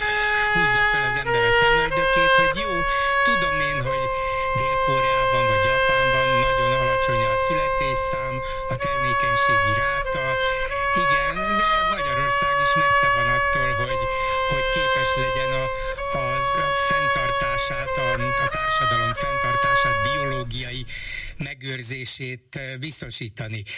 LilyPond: \new Staff \with { instrumentName = "oboe" } { \time 4/4 \tempo 4 = 94 gis'2 ais'4 c''4 | cis''2 c''2~ | c''1~ | c''4.~ c''16 cis''2 c''16~ |
c''8. cis''4 dis''4 cis''4~ cis''16~ | cis''4.~ cis''16 c''2~ c''16~ | c''4 cis''2. | c''8 cis''8 dis''4 cis''2 | }